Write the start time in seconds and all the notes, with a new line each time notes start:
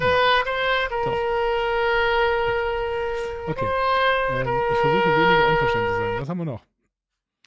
0.00 B4
0.45 C5
0.90 A#4
3.56 C5
4.45 A#4